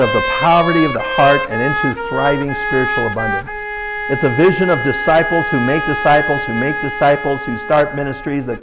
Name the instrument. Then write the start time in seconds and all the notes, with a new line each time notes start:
oboe
0.00 C5
0.49 C#5
0.98 C5
1.50 G#4
1.95 A#4
2.47 G#4
3.17 G4
3.46 G#4